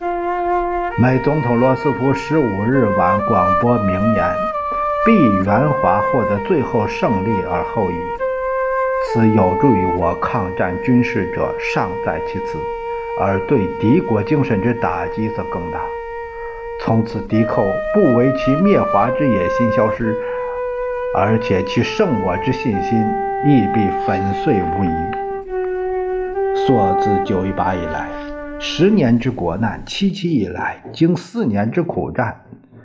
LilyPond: \new Staff \with { instrumentName = "flute" } { \time 4/4 \tempo 4 = 66 f'4 ais'2 c''8 d''8 | dis''4 d''4 c''4 ais'4~ | ais'4 c''4 a'4 ais'4~ | ais'1~ |
ais'2. dis''4~ | dis''8 d''8 c''4 b'2 | a'4 g'2. | fis'4 g'4 d'2 | }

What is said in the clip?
美总统罗斯福十五日晚广播名言：“必援华获得最后胜利而后已。”此有助于我抗战军事者尚在其次，而对敌国精神之打击则更大。从此敌寇不为其灭华之野心消失，而且其胜我之信心亦必粉碎无疑。溯自九一八以来。十年之国难，七七以来，经四年之苦战，